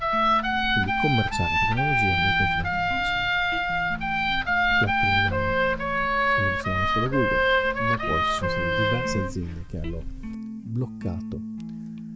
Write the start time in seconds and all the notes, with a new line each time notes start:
0.00 E5
0.43 F#5
0.86 G5
1.30 A5
1.76 G5
2.64 F5
4.00 G5
4.45 F5
4.86 G5
5.31 C5
5.79 C#5
6.63 D#5
7.11 C5
7.74 C#5
7.98 D#5
8.41 C5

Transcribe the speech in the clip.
Quindi commerciare tecnologia nei confronti della Cina. La prima, come dicevamo, è stata Google, ma poi ci sono state diverse aziende che hanno bloccato